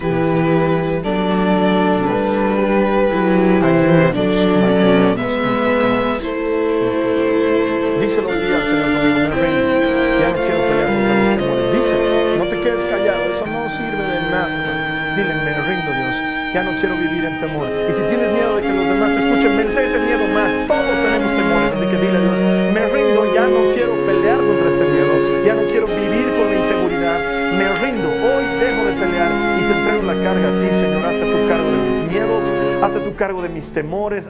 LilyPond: <<
  \new Staff \with { instrumentName = "violin" } { \time 4/4 \tempo 4 = 58 b'4 d''4 b'4. c''8 | d''4 e''4 c''2 | f''4 g''4 f''4 dis''4 | d''4 g''2.~ |
g''4 dis''4 f''4 gis''4 | fis''8 f''8 dis''2 cis''4~ | cis''4 dis''4 f''4 fis''4 | f''4 dis''2 cis''4 | }
  \new Staff \with { instrumentName = "horn" } { \time 4/4 g'4 a'4. g'4. | a'4 b'4 a'2~ | a'4 c''4. ais'8 c''4 | ais'1~ |
ais'4 gis'2. | cis''2 c''4 gis'4~ | gis'2. ais'4 | f'4 ais'4 gis'8 fis'8 f'4 | }
  \new Staff \with { instrumentName = "viola" } { \time 4/4 e'4 d'2 e'4 | d'8 cis'8 b4 e'2 | d'4 e'4 f'2~ | f'4 dis'2.~ |
dis'2 cis'4 dis'4 | cis'4 ais'4 gis'8 fis'8 f'4~ | f'4 dis'4 cis'2~ | cis'2 c'4 gis4 | }
  \new Staff \with { instrumentName = "cello" } { \time 4/4 e4 fis4 g4 fis8 e8 | fis4 gis4 a2 | d'4 c'8 ais8 a8 g8 a4 | ais4 dis2 dis'4~ |
dis'4 c'4 cis'4 c'4 | ais8 gis8 fis4 gis4 cis4~ | cis4 c'4 cis'4 ais4 | gis4 fis4 gis4 cis4 | }
>>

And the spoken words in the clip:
pensamientos. Dios, ayúdanos a mantenernos enfocados en ti. Díselo hoy día al Señor conmigo, me rindo. Ya no quiero pelear contra mis temores. Díselo. No te quedes callado, eso no sirve de nada, hermano. Dile, me rindo, Dios. Ya no quiero vivir en temor. Y si tienes miedo de que los demás te escuchen, vence ese miedo más. Todos tenemos temores, así que dile a Dios, me rindo, ya no quiero pelear contra este miedo. Ya no quiero vivir con la inseguridad. Me rindo. Hoy dejo de pelear y te entrego la carga a ti, Señor. Hazte tu cargo de mis miedos, hazte tu cargo de mis temores,